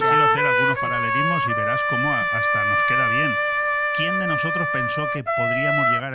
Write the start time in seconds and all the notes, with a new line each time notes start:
0.00 A4
0.36 B4
0.75 C#5
1.48 D5
5.26 E5